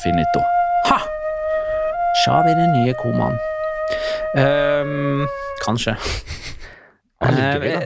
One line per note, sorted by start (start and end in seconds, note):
0.00 0.95 F5
0.96 1.91 D#5
1.91 2.87 F5
2.88 4.78 D#5
4.78 5.74 C#5